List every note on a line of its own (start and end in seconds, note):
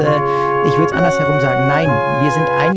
0.00 0.91 C#3
0.00 0.91 F4
0.00 0.94 G#4
0.00 0.91 C#5
0.91 1.84 C#4
0.91 1.82 F#4
0.91 2.29 C#5
0.91 1.82 F#5
1.82 2.73 C#3
1.82 2.73 F4
1.82 2.73 G#5
2.29 2.73 B4